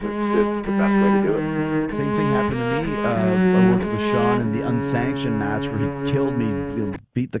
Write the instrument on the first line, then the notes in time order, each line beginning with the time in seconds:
cello
0.00 G#3
0.66 G3
1.26 D#3
1.91 G#3
2.52 A#3
2.85 G#3
3.15 F#3
3.83 G#3
4.40 C#3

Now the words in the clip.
It's it's the best way to do it. Same thing happened to me. Uh, I worked with Shawn in the unsanctioned match where he killed me, beat the